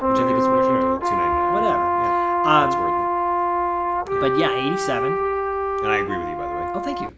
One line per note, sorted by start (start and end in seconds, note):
0.00 1.00 C4
1.00 4.05 F4
4.06 6.07 G4
6.07 7.09 F4